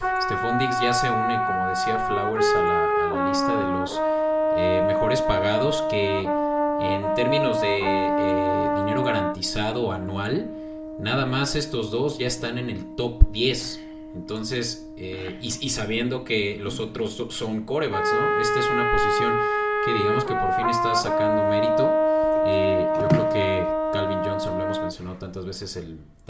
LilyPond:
\new Staff \with { instrumentName = "trombone" } { \time 4/4 \tempo 4 = 77 fis'2. gis'4 | cis'4 dis'2. | d'4 dis'4 d'2 | dis'1~ |
dis'1~ | dis'2. gis'4~ | gis'2 fis'8 f'8 dis'4~ | dis'1 | }